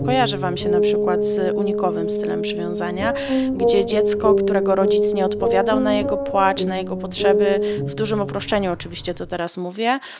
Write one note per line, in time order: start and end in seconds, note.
0.00 0.59 C#3
0.59 2.99 G#3
2.99 3.27 C#4
3.27 3.57 C4
3.59 3.89 A#3
3.89 4.19 G#3
4.23 4.78 G3
4.78 5.38 G#3
5.41 5.70 A#3
5.70 6.00 C4
6.00 6.57 C#4
6.57 7.17 F#3
7.18 7.77 G#3
7.77 8.37 C#3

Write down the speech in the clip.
kojarzy Wam się na przykład z unikowym stylem przywiązania, gdzie dziecko, którego rodzic nie odpowiadał na jego płacz, na jego potrzeby, w dużym uproszczeniu oczywiście to teraz mówię,